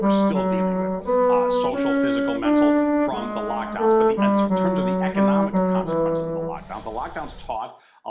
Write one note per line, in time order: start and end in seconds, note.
0.00 0.33 G3
0.33 1.02 F#3
1.04 1.71 B3
1.71 2.40 C#4
2.42 3.11 D4
3.11 3.77 G#3
3.77 4.12 A3
4.16 4.48 G3
4.48 5.13 F#3
5.13 5.48 G3
5.52 5.84 F#3
5.84 6.53 E3